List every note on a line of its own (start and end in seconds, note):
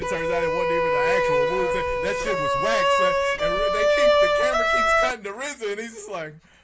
0.02 2.24 B4
2.24 3.38 C#5
3.39 4.52 D5
4.52 5.08 E5